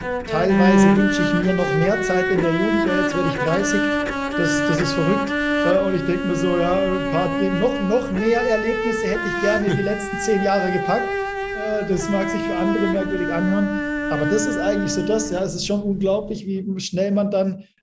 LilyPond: \new Staff \with { instrumentName = "cello" } { \time 4/4 \tempo 4 = 125 b8 a8 g4 d'4 g'4 | fis'4 e'4 d'8 cis'8 b16 cis'16 d'8~ | d'8 cis'8 d'4 cis'4 d'4 | cis'1~ |
cis'4 a'2 f'4 | g'1~ | g'4 e'2 d'4~ | d'1 | }